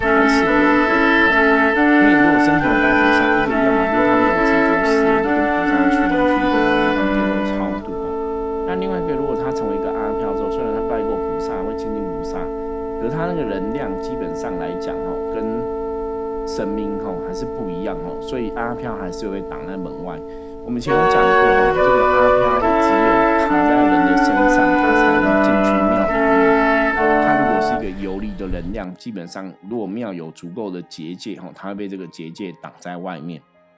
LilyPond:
<<
  \new Staff \with { instrumentName = "flute" } { \time 4/4 \tempo 4 = 69 e''2 fis''4 g''4 | e''2 fis''2 | e''1~ | e''1~ |
e''1~ | e''1 | fis''4 d''4 e''4 fis''4~ | fis''4 e''2 fis''4 | }
  \new Staff \with { instrumentName = "oboe" } { \time 4/4 a'2. b'4 | a'2. b'4~ | b'4 a'2.~ | a'1~ |
a'1~ | a'1 | cis''4 b'4 a'2 | b'2 a'2 | }
  \new Staff \with { instrumentName = "clarinet" } { \time 4/4 cis'8 d'8 e'8 cis'8 d'2 | cis'8 d'8 e'8 cis'8 d'2~ | d'4 cis'2.~ | cis'1~ |
cis'1~ | cis'1 | fis'2 e'4 d'4~ | d'2 cis'4 a4 | }
  \new Staff \with { instrumentName = "bassoon" } { \time 4/4 a8 b8 cis'8 a8 d'4 a4~ | a8 b8 cis'8 a8 d'8 cis'8 b8 a8 | g4 a2.~ | a1~ |
a1~ | a1 | ais4 b4 cis'4 d'8 cis'8 | b8 a8 g4 a4 d4 | }
>>